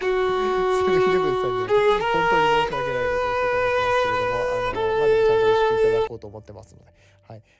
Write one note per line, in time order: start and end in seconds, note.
0.01 1.68 F#4
1.68 2.00 G#4
2.00 2.67 A#4
2.71 4.73 B4
4.74 6.07 A4